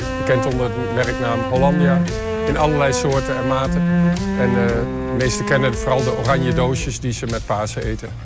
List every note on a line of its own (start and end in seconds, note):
0.00 0.52 C4
0.52 1.01 A#3
1.01 1.53 C4
1.54 2.06 F3
2.09 2.56 A3
2.56 3.08 B3
3.13 3.65 C4
3.65 4.17 F3
4.17 4.70 G3
4.71 5.22 C3
5.22 5.73 G#3
5.73 6.25 A3
6.28 6.80 E3